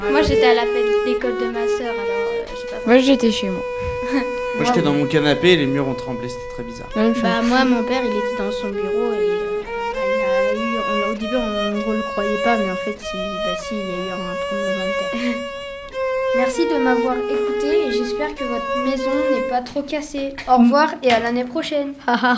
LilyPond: \new Staff \with { instrumentName = "violin" } { \time 4/4 \tempo 4 = 98 gis'8 a'8 gis'4 fis'8 gis'8 ais'4 | b'1~ | b'2.~ b'16 cis''8.~ | cis''16 b'2 gis'4. ais'16~ |
ais'16 c''4 cis''4 dis''4 cis''8.~ | cis''4~ cis''16 dis''4 cis''4.~ cis''16~ | cis''2 c''4 ais'4 | gis'2 cis''4 c''4 | }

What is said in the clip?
Moi, j'étais à la fête d'école de ma sœur, alors euh, j'ai pas Moi, j'étais chez moi. Moi, j'étais dans mon canapé et les murs ont tremblé, c'était très bizarre. La même chose. Bah, moi, mon père, il était dans son bureau et euh, bah, il a, il- on, au début, on ne le croyait pas, mais en fait, si, bah, si, il y a eu un tremblement de terre. Merci de m'avoir écouté et j'espère que votre maison n'est pas trop cassée. Au revoir et à l'année prochaine.